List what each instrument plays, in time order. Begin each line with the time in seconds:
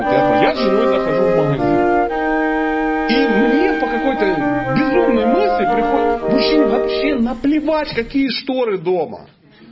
0.00 bassoon B3, viola D4, horn D5, flute G5
0.53 bassoon C4, viola G4, horn C5, flute D#5
1.04 viola G#4
1.56 bassoon D4, viola F4, horn A#4, flute F5
2.08 viola D#4, bassoon D#4, flute G5
3.10 bassoon D#3
4.14 bassoon D#4
4.38 bassoon D4
4.62 bassoon C4, horn C5
4.91 bassoon A#3
5.14 bassoon G#3, flute F5
5.65 bassoon A#3, viola D4, horn A#4
5.92 horn G#4
6.15 bassoon D#3, viola A#3, horn G4, flute D#5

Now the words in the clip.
Вот я, я с женой захожу в магазин. И мне по какой-то безумной мысли приходит, мужчине вообще наплевать, какие шторы дома.